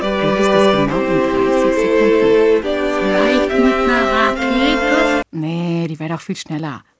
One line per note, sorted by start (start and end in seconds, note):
0.00 0.88 G3
0.00 0.89 G4
0.00 0.88 B4
0.00 0.87 D5
0.89 1.76 C4
0.89 2.63 E4
0.89 1.75 G4
0.89 2.62 C5
1.75 2.62 A3
1.75 2.62 A4
2.62 3.49 B3
2.62 3.50 D4
2.62 4.36 G4
2.62 3.49 D5
3.49 4.36 C4
3.49 4.80 C4
3.49 4.36 E5
4.36 5.22 A3
4.36 5.22 C5
4.36 5.22 F5
4.80 5.22 D4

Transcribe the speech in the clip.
Elvis das genau in 30 Sekunden. Vielleicht mit einer Rakete? Nee, die wäre doch viel schneller.